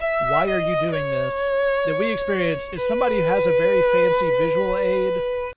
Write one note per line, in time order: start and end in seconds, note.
0.00 0.46 E5
0.46 0.91 D#5
0.91 2.76 C#5
2.76 5.53 B4